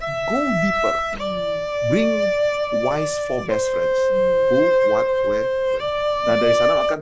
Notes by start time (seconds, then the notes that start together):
0.00 E5
1.19 D5
3.49 C5
5.80 D5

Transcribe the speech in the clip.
go deeper, Hmm. bring whys for best friends Hmm. who, what, where, when. Nah dari sana akan